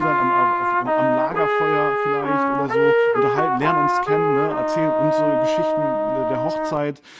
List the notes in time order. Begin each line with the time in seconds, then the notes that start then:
0.00 F4
0.86 D#4
1.35 G#4
2.23 C#4
2.69 A#4
3.14 G#4
3.36 F#4
3.64 F4
4.06 G#4
4.50 D#4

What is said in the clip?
sein, am, auf, am Lagerfeuer vielleicht oder so, unterhalten, lernen uns kennen, ne, erzählen unsere Geschichten der Hochzeit